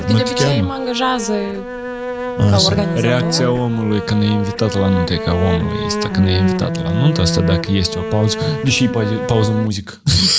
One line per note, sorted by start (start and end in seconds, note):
0.00 0.51 B3
0.53 1.54 A#3
1.54 2.52 B3
2.52 3.54 E3
3.58 4.58 A#3
4.58 5.08 B3
5.13 5.61 A3
5.61 6.10 G#3
6.10 6.61 F#3
6.65 7.64 E3
7.64 8.66 A3
8.68 9.67 B3